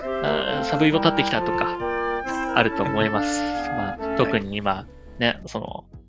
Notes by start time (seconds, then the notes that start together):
0.00 C4 G4 C5 E5
0.24 A#3
0.44 A3 C4 F5
0.70 D4
0.89 G3 E4 A#4 G5
1.33 F3 F4 A4 A5
1.78 A#3 D5 G5
2.22 C4 E4 C5
2.47 A#4
2.64 C#4 A4 A5
3.11 D4 F5
3.53 B3 G#4
3.96 A3 C#4 A4 E5